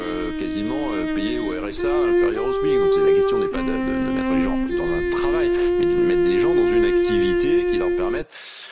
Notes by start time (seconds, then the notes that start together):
0.00 D#4
1.77 F4
2.35 G4
3.52 C4
4.69 F4